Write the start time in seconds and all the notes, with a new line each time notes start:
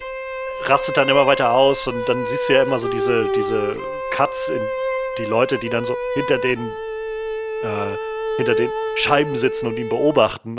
0.00 C5
1.88 B4
2.81 G4
3.77 C5
5.64 B4
6.55 A4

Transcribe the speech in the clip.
rastet dann immer weiter aus und dann siehst du ja immer so diese, diese Cuts in die Leute, die dann so hinter den äh, hinter den Scheiben sitzen und ihn beobachten